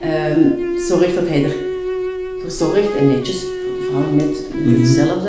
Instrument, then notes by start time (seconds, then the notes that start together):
viola
0.00 F4
1.28 F#4
2.59 G#4
3.21 F#4
4.52 E4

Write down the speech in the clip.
Um, zorgt dat hij ervoor zorgt en netjes voor de vrouw net, net hetzelfde.